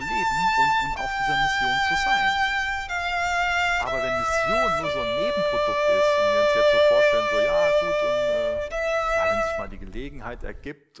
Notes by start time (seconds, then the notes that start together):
0.00 A5
0.96 G5
2.88 F5
3.86 E5
4.83 D5
8.70 E5